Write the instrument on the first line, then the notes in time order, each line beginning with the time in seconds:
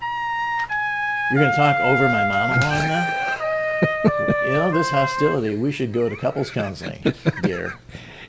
trumpet
0.00 A#5
0.68 G#5
1.35 F5
2.70 G5
3.39 D#5
4.07 D5
4.72 C5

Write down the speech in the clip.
You're going to talk over my monologue now? you know, this hostility, we should go to couples counseling, dear.